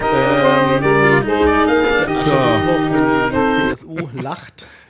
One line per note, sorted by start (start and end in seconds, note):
0.00 0.19 D#4
0.00 1.03 G4
0.00 0.38 A#4
0.00 0.81 D#5
0.20 0.38 D4
0.38 0.80 C4
0.38 0.82 C5
0.81 1.24 G3
0.81 1.23 A#4
0.81 1.22 D5
1.03 1.21 F4
1.21 1.66 G#3
1.21 1.84 D#4
1.21 2.04 G#4
1.27 1.46 C5
1.46 1.66 D5
1.66 2.06 A#3
1.66 2.07 F5
1.90 2.08 D4
2.04 2.89 D#3
2.04 3.74 D#4
2.04 3.29 G4
2.04 2.90 D#5
2.89 3.31 D#4
2.89 3.32 A#4
3.31 3.72 C4
3.31 3.74 A4
3.31 3.74 C5